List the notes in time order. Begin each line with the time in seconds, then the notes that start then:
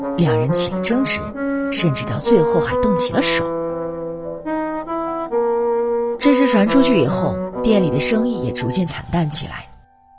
0.00 C#3
0.24 D#3
0.47 F3
0.70 F#3
0.90 G#3
1.33 C#4
1.76 G#3
2.24 A#3
2.67 B3
3.09 E3
4.44 D#4
4.86 E4
5.29 A#3
6.21 B3
6.65 E3
7.06 F#3
7.52 B2